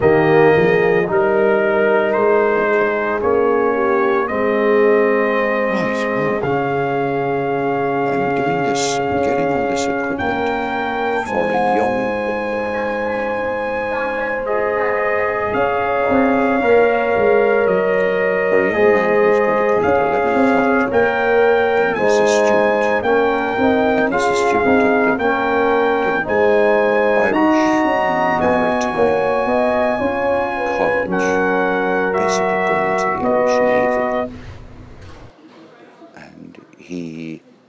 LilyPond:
<<
  \new Staff \with { instrumentName = "trumpet" } { \time 4/4 \tempo 4 = 56 dis''4 ais'4 c''4 cis''4 | dis''2 f''2~ | f''4. g''4 gis''4.~ | gis''4. dis''4 f''4.~ |
f''8 dis''2 f''4 g''8~ | g''8 gis''4 g''4 f''4 g''8~ | g''8 gis''4 ais''4 gis''4.~ | gis''4 fis''4 e''4 dis''4 | }
  \new Staff \with { instrumentName = "horn" } { \time 4/4 g'8 gis'8 ais'4. gis'4 g'8 | gis'1~ | gis'4. ais'4 c''4.~ | c''2~ c''8 cis''4.~ |
cis''4. c''4 cis''4.~ | cis''8 c''4 ais'4 gis'4 ais'8~ | ais'8 c''4 dis''4. cis''8 dis''8 | cis''8 b'8 ais'2 b'4 | }
  \new Staff \with { instrumentName = "trombone" } { \time 4/4 ais4 dis'2 cis'4 | c'2 cis'2~ | cis'2~ cis'8 dis'4.~ | dis'4. gis'2 ais'8~ |
ais'4. gis'2 ais'8~ | ais'8 dis'4 cis'8 dis'8 f'8 dis'8 cis'8~ | cis'8 dis'4 fis'2~ fis'8 | f'4 cis'4 fis'2 | }
  \new Staff \with { instrumentName = "tuba" } { \time 4/4 dis8 f8 g4 gis4 ais4 | gis2 cis2~ | cis8 cis'4 ais4 gis4.~ | gis2~ gis8 cis'8 c'8 ais8 |
gis8 fis4 gis4 cis'8 c'8 ais8~ | ais8 gis4 ais8 c'8 cis'8 c'8 ais8~ | ais8 gis4 dis'8 cis'8 b8 ais8 b8 | cis'4 fis2 b4 | }
>>